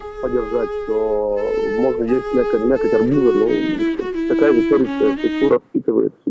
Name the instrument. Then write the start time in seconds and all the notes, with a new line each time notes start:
viola
0.00 G#4
1.36 A4
2.08 G#4
2.75 A4
3.12 F#4
3.47 D#4
3.78 E4
3.99 F#4
4.14 E4
4.84 C#4
5.17 D#4